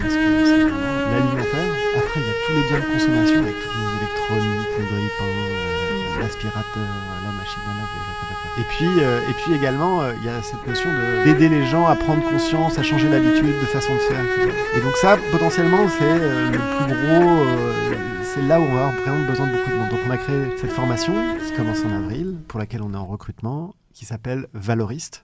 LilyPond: \new Staff \with { instrumentName = "cello" } { \time 4/4 \tempo 4 = 87 dis'4 cis'4 gis'4 ais'4 | dis'4 gis'2 ais'4~ | ais'4 gis'2.~ | gis'2.~ gis'8 fis'8~ |
fis'8 e'2 dis'4 gis'8~ | gis'8 fis'8 gis'16 a'16 b'8 gis'8 fis'8 e'8 dis'8 | cis'8 dis'8 e'8 gis'8 fis'2~ | fis'2 e'4 dis'4 | }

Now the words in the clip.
parce que c'est vraiment l'alimentaire. Après, il y a tous les biens de consommation avec toutes nos électroniques, nos grilles-pains, euh, mm. l'aspirateur, la machine à laver, la, Et puis, et puis également, il y a cette notion de d'aider les gens à prendre conscience, à changer d'habitude, de façon de faire, etc. Et donc ça, potentiellement, c'est le plus gros, c'est là où on va avoir vraiment besoin de beaucoup de monde. Donc on a créé cette formation qui commence en avril, pour laquelle on est en recrutement qui s'appelle Valoriste.